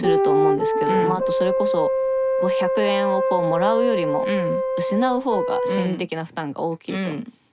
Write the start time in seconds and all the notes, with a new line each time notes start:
0.02 G4
0.58 A4
1.18 C5
5.28 B4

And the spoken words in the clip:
すると思うんですけど、うん。まあ、あとそれこそ 500円をこうもらうよりもうん。失う方が心理的な負担が大きいと、うん